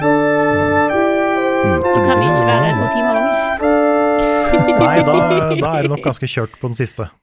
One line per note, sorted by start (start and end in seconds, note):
0.00 0.90 D4
0.00 0.90 A4
0.00 1.35 D5
0.00 0.89 A5
0.89 1.82 E4
0.89 1.81 G4
0.89 1.78 G5
1.35 2.25 C5
1.82 2.68 F4
1.82 2.72 F4
1.82 3.14 A5
2.25 2.70 D5
2.68 3.59 C#4
2.68 3.57 E4
2.68 3.60 E5
3.14 3.59 G5
3.58 4.49 D4
3.58 4.47 A4
3.58 5.37 D5
3.58 5.37 F5
4.50 5.37 B3
4.50 5.37 D4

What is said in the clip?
Så mm, Da kan de ikke være to timer lange. Nei, da, da er det nok ganske kjørt på den siste.